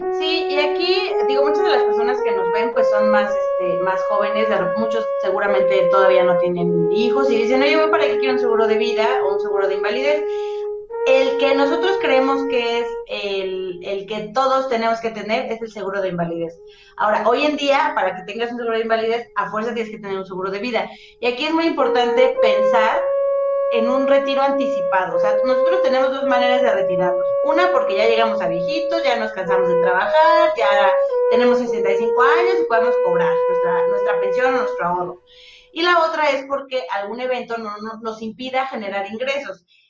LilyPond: \new Staff \with { instrumentName = "horn" } { \time 4/4 \tempo 4 = 55 fis'4 gis'4 ais'8 c''8 cis''4~ | cis''4 c''4 gis'2~ | gis'2 ais'2 | gis'1~ |
gis'1 | ais'8 c''8 cis''2 c''4 | cis''2. b'8 dis''8 | cis''8 b'8 ais'4 b'2 | }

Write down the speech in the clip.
Sí, y aquí, digo, muchas de las personas que nos ven, pues son más, este, más jóvenes, muchos seguramente todavía no tienen hijos y dicen, oye, ¿para qué quiero un seguro de vida o un seguro de invalidez? El que nosotros creemos que es el, que todos tenemos que tener es el seguro de invalidez. Ahora, hoy en día, para que tengas un seguro de invalidez, a fuerza tienes que tener un seguro de vida. Y aquí es muy importante pensar en un retiro anticipado. O sea, nosotros tenemos dos maneras de retirarnos. Una, porque ya llegamos a viejitos, ya nos cansamos de trabajar, ya tenemos 65 años y podemos cobrar nuestra, nuestra pensión o nuestro ahorro. Y la otra es porque algún evento no, nos impida generar ingresos